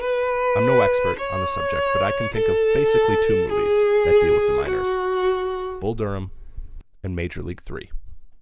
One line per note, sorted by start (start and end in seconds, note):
0.00 1.15 B4
1.17 2.33 C#5
2.34 3.49 A4
3.49 4.64 G#4
4.66 5.81 F#4